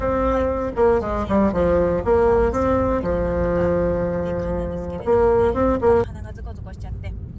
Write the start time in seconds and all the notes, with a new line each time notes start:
0.00 C4
0.76 A#3
1.00 G#3
1.28 G3
1.52 F3
2.04 A#3
2.52 C4
3.01 F3
5.04 A#3
5.53 C4
5.81 A#3